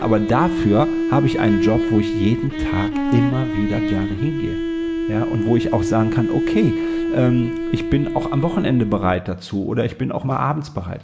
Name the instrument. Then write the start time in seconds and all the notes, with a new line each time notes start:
viola
0.00 E4
2.51 D#4
2.92 C#4
3.32 D#4
4.17 E4